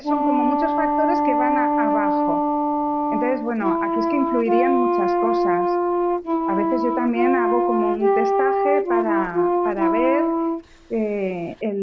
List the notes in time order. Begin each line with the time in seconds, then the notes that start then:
0.00 D4
3.57 E4
4.43 F4
6.21 E4
7.11 F4
7.97 G4
8.83 F4
9.04 E4
9.30 F4
9.73 E4